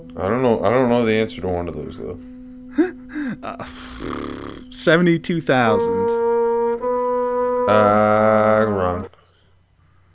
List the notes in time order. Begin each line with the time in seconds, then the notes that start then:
0.00 B3
5.64 A#3
6.79 B3
7.89 G#3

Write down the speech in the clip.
I don't know. I don't know the answer to one of those though. Seventy-two thousand. Uh, wrong.